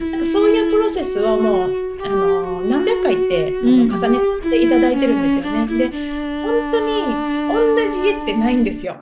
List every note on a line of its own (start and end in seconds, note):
0.00 0.97 E4
0.99 1.97 F#4
1.99 2.43 G4
2.43 3.90 F#4
3.90 4.39 G4
4.43 4.92 E4
4.92 5.41 C#4
5.43 5.67 D4
5.68 5.91 E4
5.91 8.85 D4